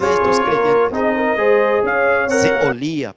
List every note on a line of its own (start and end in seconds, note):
0.00 0.21 C#4
0.00 0.91 F4
0.00 0.44 G#4
0.00 0.93 C#5
0.22 0.45 C4
0.44 0.90 A#3
0.44 0.90 A#4
0.90 1.36 C4
0.90 1.37 D#4
0.90 1.15 G#4
0.90 1.85 D#5
1.15 1.38 A#4
1.36 1.82 G#3
1.36 2.28 G#4
1.36 1.84 C5
1.83 2.27 C#4
1.83 2.72 C#5
1.83 2.29 F5
2.27 2.50 C4
2.27 2.72 A#4
2.27 2.72 F#5
2.52 2.72 A#3